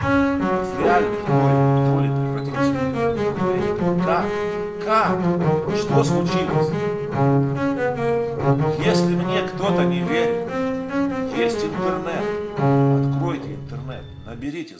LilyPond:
\new Staff \with { instrumentName = "double bass" } { \time 4/4 \tempo 4 = 143 cis'4 fis4 gis4 cis4~ | cis2 cis'8 c'8 ais8 gis8 | fis8 gis8 f8 fis8 gis2 | fis8 f8 dis8 gis8 cis8 f8 fis8 dis8 |
gis4 cis4 cis'8 b8 ais4 | cis8 dis8 f4 fis4 f4 | ais4 c'4 cis'8 c'8 ais8 gis8 | fis4 gis4 cis2 | }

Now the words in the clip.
Вот в реальных троллей, троллей превратились люди. Вот этого я не понимаю. Как? Как? Что случилось? Если мне кто-то не верит, есть интернет. Откройте интернет, наберите